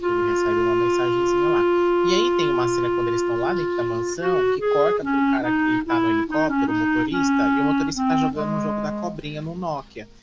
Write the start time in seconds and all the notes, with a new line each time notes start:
0.00 F4
4.20 F#4
4.58 G#4
5.01 C#4
5.40 D#4
5.85 E4
6.27 D#4
6.48 C#4
6.66 D#4
7.09 C#4
7.93 C4
8.32 G#3